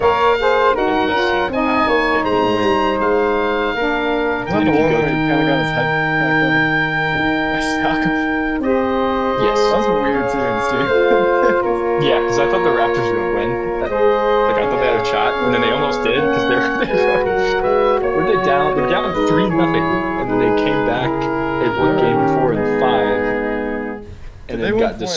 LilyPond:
<<
  \new Staff \with { instrumentName = "oboe" } { \time 4/4 \tempo 4 = 80 f''4 fis''4 gis''4 ais''4 | f''2 g''2~ | g''2.~ g''8 dis''8~ | dis''4. f''2 cis''8~ |
cis''2~ cis''8 dis''4 f''8~ | f''4. fis''4 gis''8 fis''8 e''8 | cis''4 dis''4 cis''4 b'4 | ais'2 gis'2 | }
  \new Staff \with { instrumentName = "flute" } { \time 4/4 cis''8 c''8 ais'4 dis''8 cis''8 c''4~ | c''4 ais'2.~ | ais'2.~ ais'8 c''8~ | c''4. cis''4 c''4 ais'8~ |
ais'2~ ais'8 c''4 cis''8~ | cis''2~ cis''8 b'8 ais'8 b'8 | cis''4. b'8 gis'2~ | gis'4 g'4 dis'2 | }
  \new Staff \with { instrumentName = "saxophone" } { \time 4/4 ais'8 gis'8 fis'8 f'8 dis'2~ | dis'4 d'4 dis'2~ | dis'2.~ dis'8 g'8~ | g'8 gis'2 f'4.~ |
f'2~ f'8 gis'4.~ | gis'4. cis'4 fis'4.~ | fis'4. dis'8 e'4 dis'4 | e'4 dis'8 cis'8 b2 | }
  \new Staff \with { instrumentName = "tuba" } { \time 4/4 ais4 dis'8 cis'8 c'8 ais8 gis8 g8 | gis4 ais4 dis2~ | dis4. dis'2 c'8~ | c'8 gis4 cis'4 a4 ais8~ |
ais2~ ais8 gis4 cis'8~ | cis'8 b4 ais4 gis8 fis8 gis8 | ais8 fis8 b8 gis8 e8 fis8 gis4 | cis4 dis4 gis2 | }
>>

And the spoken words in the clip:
round. That is the best team Wow. they've What a win. Isn't that And the one go where he kind of got his head cracked open by Siakam? Yes. That was a weird series, too. Yeah, because I thought the Raptors were going to win. That, like I thought they had a shot, and then they almost did because they were they were were they down? They were down three nothing, and then they came back and won game four and five. Did And they then win got four